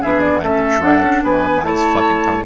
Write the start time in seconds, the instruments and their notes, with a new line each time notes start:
0.00 bassoon B3, clarinet D4, oboe G#4, flute E5
0.20 flute D5
0.41 bassoon A3, clarinet C#4, oboe A4, flute E5
0.80 clarinet D4, bassoon D4, flute F#5
1.01 bassoon C#4
1.23 bassoon B3, oboe B4, flute G#5
1.62 bassoon A3, clarinet E4, oboe C#5, flute A5